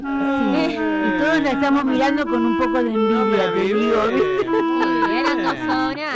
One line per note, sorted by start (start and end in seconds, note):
0.00 0.73 C#4
0.73 1.46 D#4
1.46 1.84 C#4
1.84 2.21 D#4
2.23 2.91 E4
2.91 3.65 A4
3.69 4.06 G#4
4.09 4.43 F#4
4.43 5.54 E4
5.56 5.93 D#4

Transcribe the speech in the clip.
Sí, Eh, y todos la estamos mirando con un poco de envidia, te avivé. digo. ¿viste? Muy Sí, eran bien. dos horas.